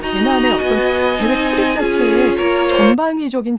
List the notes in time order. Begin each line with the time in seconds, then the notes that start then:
0.00 D#4 F#4 D#5 A#5
0.58 B3 G#5
1.18 C4 D#4
1.78 C#4 F4 G#4
2.36 A#3 A#4 C#5
2.67 C5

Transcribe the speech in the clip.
재난의 어떤 계획 수립 자체에 전방위적인